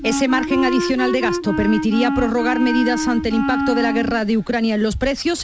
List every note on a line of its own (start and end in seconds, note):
0.00 0.23 C#4
0.24 0.47 D#4
0.47 0.93 F4
0.94 1.17 F#4
1.18 1.41 F4
1.41 1.86 D#4
1.86 2.32 C#4
2.34 3.26 D#4
3.26 4.18 C#4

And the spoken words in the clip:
Ese margen adicional de gasto permitiría prorrogar medidas ante el impacto de la guerra de Ucrania en los precios.